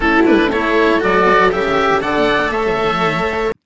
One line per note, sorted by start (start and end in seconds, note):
0.00 1.01 A3
0.00 0.24 C#4
0.00 0.50 E4
0.00 0.22 A4
0.25 0.51 D4
0.25 0.50 B4
0.50 0.99 E4
0.50 2.01 A4
0.50 1.01 C#5
0.99 1.53 F#3
0.99 1.50 F#4
0.99 1.52 D5
1.51 2.02 C#3
1.51 2.00 G4
1.51 2.01 E5
2.00 2.50 D3
2.00 3.51 A4
2.00 2.51 D5
2.00 2.51 F#5
2.50 3.51 A3
2.50 3.52 C#5
2.50 3.52 E5